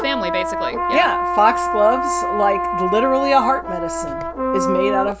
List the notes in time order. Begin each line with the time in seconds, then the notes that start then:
0.00 E4
0.75 F4
3.64 E4
4.35 C4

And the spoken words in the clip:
family, basically. Yeah. Yeah, foxgloves, like literally a heart medicine, is made out of